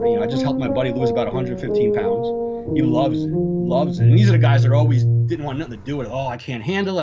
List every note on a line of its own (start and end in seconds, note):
0.00 0.31 A#3
0.31 0.64 C4
0.66 0.99 C#4
0.99 1.31 A#3
1.31 1.65 F#3
1.68 1.99 G#3
1.99 2.66 A#3
2.67 3.31 D#3
3.31 3.98 F3
3.98 5.31 A#2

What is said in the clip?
You know, I just helped my buddy lose about 115 pounds. He loves it, loves it. And these are the guys that always didn't want nothing to do with it. Oh, I can't handle it.